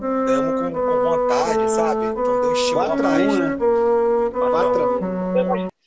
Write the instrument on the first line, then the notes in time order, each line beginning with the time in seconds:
bassoon
0.00 C4
0.73 B3
1.44 A3
2.14 B3
2.86 C#4
3.59 A#3
4.32 B3
5.00 F#3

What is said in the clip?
Ganhamos com, com vontade, sabe? Então deu um estímulo 4 a mais. 4x1, né? 4x1.